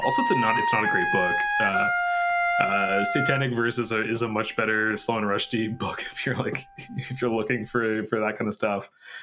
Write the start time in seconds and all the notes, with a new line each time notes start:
0.00 A#5
0.83 G#5
1.72 F5
3.45 G5